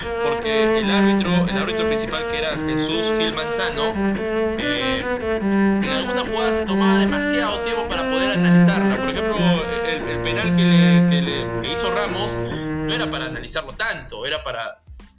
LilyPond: \new Staff \with { instrumentName = "cello" } { \time 4/4 \tempo 4 = 144 ais4 a4 g4 f8 g8 | a4 ais4 dis4 a4 | ais4 a8 g8 a4 d'8 c'8 | b8 a8 g4 c'8 b8 a4 |
g4 d'4 ais4 c'4 | f4 g8 c'8 a8 f8 ais4 | ais,4 f2 ais,4 | ais4 ais,4 dis2 | }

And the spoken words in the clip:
porque el árbitro, el árbitro principal que era Jesús Gil Manzano, eh, en alguna jugada se tomaba demasiado tiempo para poder analizarla. Por ejemplo, el, penal que, le, que, hizo Ramos no era para analizarlo tanto, era para